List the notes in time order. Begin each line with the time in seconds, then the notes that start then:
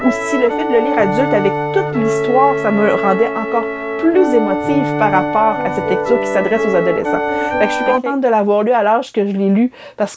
0.00 C#4 E4 A4 E5
0.48 D4 F#5
0.99 D3
1.93 A3 C#4 E5
4.13 D4 F#5
4.63 D3
5.11 D4
5.35 C#4
5.56 B3 B4
5.84 A3
6.05 G3 E5
6.52 A3 C#4 A4
7.03 D4 F#5
7.27 C#4
7.50 B3 B4 G5